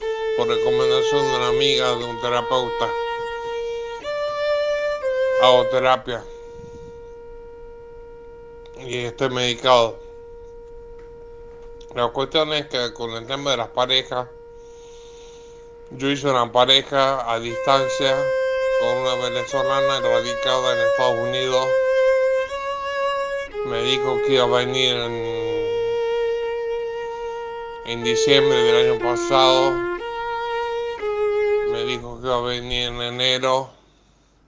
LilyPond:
\new Staff \with { instrumentName = "violin" } { \time 4/4 \tempo 4 = 60 a'2 ais'2 | d''4 c''4 ais'2~ | ais'1~ | ais'1~ |
ais'4. c''2 cis''8 | c''16 cis''4~ cis''16 c''4 cis''4 gis'8~ | gis'4 ais'2. | a'4 f'4 ais'4 gis'4 | }